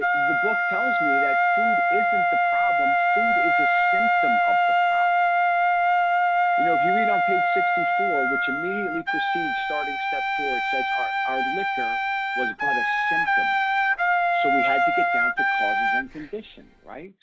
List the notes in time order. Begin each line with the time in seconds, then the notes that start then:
0.00 F5
9.06 G5
12.58 G#5
13.26 G5
13.98 F5
15.36 G5